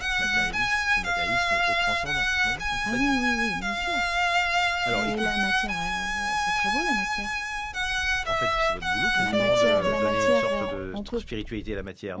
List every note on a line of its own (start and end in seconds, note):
0.00 0.52 F#5
0.52 1.03 G#5
1.03 2.05 F5
2.05 2.57 F#5
2.59 3.61 G#5
3.61 5.16 F5
5.17 5.68 F#5
5.68 7.73 G#5
7.73 8.25 F#5
8.25 8.77 E5
8.81 9.32 F#5
9.32 9.81 D5
9.81 10.85 C#5